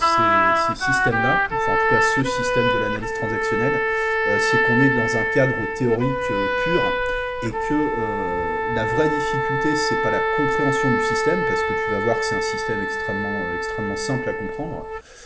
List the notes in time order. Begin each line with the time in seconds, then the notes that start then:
0.00 E4
0.80 F#4
1.10 G4
1.50 A4
2.23 B4
3.01 A4
5.99 B4
7.52 A4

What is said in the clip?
ces, ces systèmes-là, enfin en tout cas ce système de l'analyse transactionnelle, euh, c'est qu'on est dans un cadre théorique euh, pur et que euh, la vraie difficulté, c'est pas la compréhension du système, parce que tu vas voir que c'est un système extrêmement, extrêmement simple à comprendre.